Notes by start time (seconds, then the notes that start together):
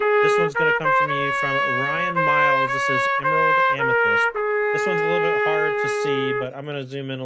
0.00 G#4
0.55 A#4
0.84 C5
1.07 C#5
2.15 C5
2.67 C#5
3.23 C5
3.78 A#4
4.34 G#4